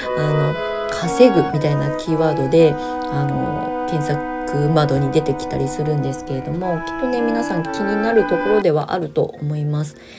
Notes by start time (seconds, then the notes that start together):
0.00 B3 F#4 B4 D#5
0.27 A#3
0.53 G#3 G#4 E5
1.01 A#3 C#4 C#5 F#5
1.51 B3 D#4 B4 D#5
2.03 E3 E4 G#5
2.54 B3 D#4 F#5
6.59 E4 G#5
7.16 D4
7.63 C#4 A4 G5
8.15 B3 D4 B4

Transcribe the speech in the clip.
あの稼ぐみたいなキーワードであの検索窓に出てきたりするんですけれどもきっとね皆さん気になるところではあると思います。